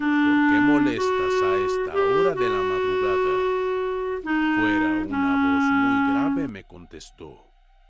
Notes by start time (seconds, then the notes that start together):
0.00 D4
0.94 F#4
1.92 G4
2.33 F#4
4.23 D#4
5.09 C#4